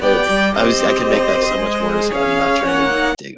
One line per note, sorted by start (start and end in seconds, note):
0.00 0.26 B3
0.00 1.57 G4
0.00 0.53 D5
0.00 0.53 G5
0.29 0.55 G3
0.53 1.57 C4
0.53 2.10 C5
0.53 2.11 D#5
1.57 2.10 G#3
1.57 2.62 G#4
2.10 2.65 C#4
2.10 3.15 C#5
2.10 2.66 F5
2.62 3.15 A#3
2.62 2.88 C#4
2.62 3.15 F#5
2.90 3.15 D#4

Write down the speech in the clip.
It's. I was I could make that so much worse, but I'm not trying to dig